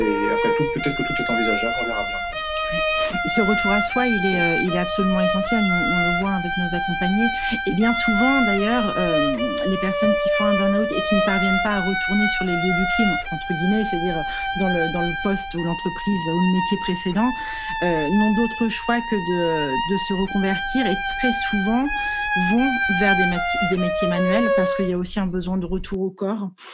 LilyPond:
\new Staff \with { instrumentName = "violin" } { \time 4/4 \tempo 4 = 77 ais'4 f''2 dis''4 | f''4 g''4 dis''4 f''4 | g''2 f''4 dis''4 | d''2 dis''8 f''8 fis''4 |
f''4 g''2. | ais''2 a''2 | ais''2 g''2 | gis''4 g''4 f''8 dis''8 cis''4 | }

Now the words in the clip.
Et après tout, peut-être que tout est envisageable, on verra bien. Quoi. Ce retour à soi, il est, euh, il est absolument essentiel. on le voit avec nos accompagnés. Et bien souvent, d'ailleurs, euh, les personnes qui font un burn-out et qui ne parviennent pas à retourner sur les lieux du crime, entre guillemets, c'est-à-dire dans le, dans le poste ou l'entreprise ou le métier précédent, euh, n'ont d'autre choix que de, de, se reconvertir et très souvent vont vers des, des métiers manuels parce qu'il y a aussi un besoin de retour au corps,